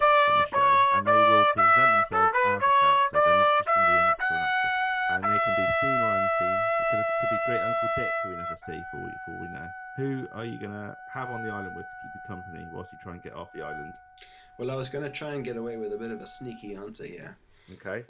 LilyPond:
\new Staff \with { instrumentName = "trumpet" } { \time 4/4 \tempo 4 = 115 d''4 cis''4 d''4 e''4 | a'8 b'8 cis''4 d''4 e''4 | fis''2 e''2~ | e''1~ |
e''8 fis''2.~ fis''8~ | fis''1~ | fis''1~ | fis''1 | }